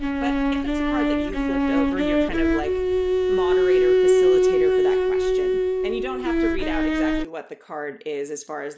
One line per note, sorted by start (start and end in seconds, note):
0.00 0.66 C#4
0.66 1.32 D4
1.33 1.96 C#4
1.96 2.29 D4
2.33 2.62 E4
2.62 6.24 F#4
6.24 6.57 E4
6.61 7.25 D#4